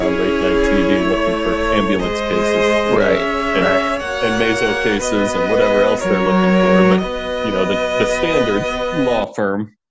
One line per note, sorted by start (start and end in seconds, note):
0.00 0.99 C#4
0.00 2.00 E4
0.00 1.01 G#4
0.00 1.98 C#5
0.99 1.99 A3
0.99 2.00 C#5
1.98 3.01 G#3
1.98 4.01 G#4
1.98 3.00 C5
1.98 2.98 D#5
2.99 4.00 C#4
2.99 4.97 C#5
2.99 3.99 E5
3.99 4.99 A#3
3.99 9.24 F#4
3.99 4.99 F#5
4.97 5.99 B3
4.97 5.97 B4
4.97 6.00 D#5
5.98 7.02 F#3
5.98 6.98 A#4
5.98 6.97 C#5
6.97 9.24 B3
6.97 9.24 B4
6.97 9.22 D#5